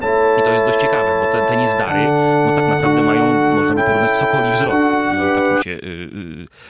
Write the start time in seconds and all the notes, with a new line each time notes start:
0.00 A3 E4 C#5 A5
1.87 D3 D4 A4 F#5
2.81 D4 F#4
3.75 C#4 E4 G5
4.69 D4 F#4 F#5
5.17 G4 B4